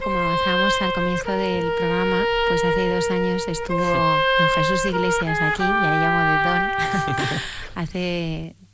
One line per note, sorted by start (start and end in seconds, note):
0.00 1.24 C5
1.25 3.68 A#4
3.68 4.92 C5
4.92 5.23 A#4
5.26 5.57 G#4
5.58 7.44 G4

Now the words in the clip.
como avanzábamos al comienzo del programa, pues hace dos años estuvo don Jesús Iglesias aquí, ya le llamo de don, hace